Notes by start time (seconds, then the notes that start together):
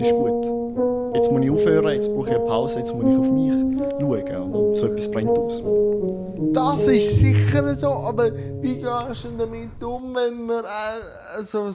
0.00 A#3
0.76 B3
1.11 A#3
1.50 G#3
2.26 A#3
3.01 C4
3.76 C#4
4.51 G#3
5.25 A#3
5.64 G#3
6.00 F#3
6.37 D#3
6.76 G#3
7.11 G#2
7.49 C#3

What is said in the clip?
ist gut. Jetzt muss ich aufhören, jetzt brauche ich eine Pause, jetzt muss ich auf mich schauen, oder? So etwas brennt aus. Das ist sicher so, aber wie gehst du damit um, wenn man äh, so ein